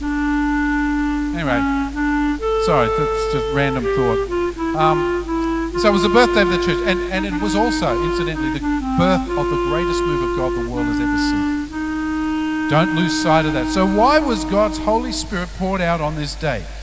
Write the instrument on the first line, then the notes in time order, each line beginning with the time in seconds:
clarinet
0.00 D4
1.42 C#4
1.93 D4
2.38 A4
3.81 G4
4.28 F4
4.55 E4
4.77 F4
5.24 E4
5.71 F4
7.12 D#4
7.29 D4
7.37 D#4
7.85 F4
8.31 D#4
8.60 D4
8.80 C4
9.26 F4
10.73 D4
11.69 D#4